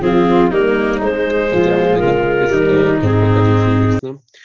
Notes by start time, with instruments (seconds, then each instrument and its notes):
0.00 tuba F3, viola C4, flute F4, clarinet G#4
0.50 tuba G3, viola A#3, flute D#4, clarinet A#4
1.01 tuba G#3, viola G#3, clarinet C5
1.52 tuba F3, flute F4
1.98 tuba C#3, clarinet A#4
2.49 tuba D#3, viola G3, flute D#4
3.01 tuba G#2, viola C4, clarinet G#4